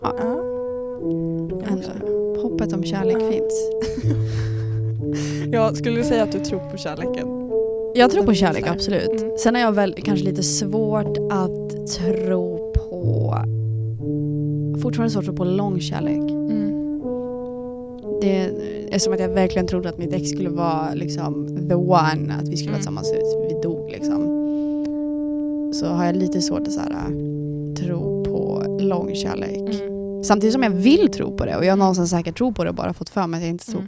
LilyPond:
\new Staff \with { instrumentName = "tuba" } { \time 4/4 \tempo 4 = 60 b4 e8 fis8 gis8 e8 a4 | a,4 d4 d'8 cis'8 b8 a8 | g4 a4 d4 gis4 | a4 a,4 d2 |
d'4 b4 gis4 a4 | d2. a4 | d'2. d4 | g1 | }